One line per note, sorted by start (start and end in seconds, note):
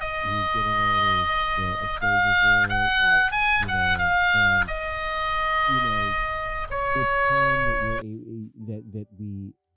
0.00 2.00 D#5
2.00 2.67 F5
2.69 3.31 F#5
3.31 3.65 G#5
3.68 3.98 F#5
3.98 4.65 F5
4.67 6.67 D#5
6.70 8.02 C#5